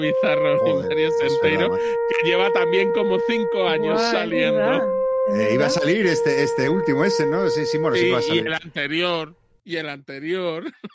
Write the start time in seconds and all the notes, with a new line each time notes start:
0.00 C5
0.83 A#4
4.29 C5
6.00 A#4